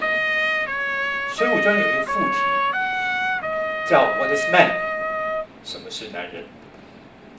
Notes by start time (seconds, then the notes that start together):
0.00 D#5
0.66 C#5
1.37 D#5
2.06 C#5
2.72 F#5
3.42 D#5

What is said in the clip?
《水浒传》有一个副题 叫 “What is man？” 什么是男人？